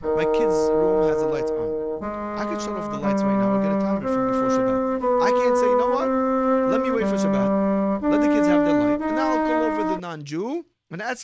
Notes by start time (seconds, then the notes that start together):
0.02 D#3
2.00 G#3
3.01 G3
4.01 C4
5.00 B3
5.98 C4
7.00 G3
8.00 D4
8.99 D#4